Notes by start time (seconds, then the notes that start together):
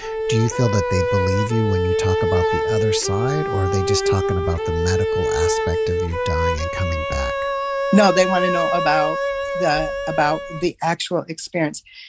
0.00 A4
0.50 B4
1.49 A4
3.03 G4
4.56 A4
6.12 B4
6.57 C#5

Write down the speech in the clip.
do you feel that they believe you when you talk about the other side, or are they just talking about the medical aspect of you dying and coming back? No, they want to know about the about the actual experience.